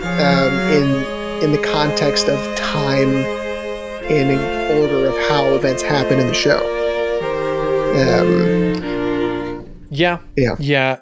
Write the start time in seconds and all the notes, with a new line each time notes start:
0.00 F3 G#4 C#5 F5
0.44 F#3
0.81 G#3 D#5
1.63 C5
4.00 A3 F4 F5
4.81 A#3 A#4 D5
5.62 A3 C5 D#5
6.40 A#3 A#4 D5
7.20 D#3 G4 C5
8.01 F3 F4 A4
8.45 D#4
8.80 A#2 D4 F4 A#4